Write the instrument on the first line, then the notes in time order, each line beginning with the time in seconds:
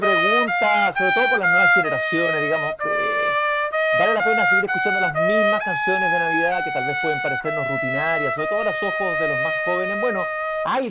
trumpet
0.01 D#5
0.47 F5
0.95 G5
1.42 F5
1.84 D#5
2.79 D5
3.71 D#5
4.18 F5
4.67 F#5
5.14 D#5
5.60 G#5
6.51 F#5
7.44 E5
8.37 D#5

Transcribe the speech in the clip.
pregunta, sobre todo por las nuevas generaciones, digamos, eh, ¿vale la pena seguir escuchando las mismas canciones de Navidad que tal vez pueden parecernos rutinarias, sobre todo a los ojos de los más jóvenes? Bueno, hay